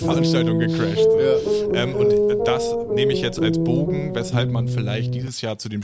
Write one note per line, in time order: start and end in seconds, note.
0.00 0.94 E3
0.94 1.42 A3
1.44 1.68 G#3
1.70 1.94 F#3
1.94 2.39 G#3
2.39 2.87 A#3
2.88 3.11 G#3
3.11 3.35 F#3
3.37 3.85 E3
3.86 4.31 F#3
4.31 5.27 B2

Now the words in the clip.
Veranstaltung gecrashed. So. Ja. Ähm, Und das nehme ich jetzt als Bogen, weshalb man vielleicht dieses Jahr zu dem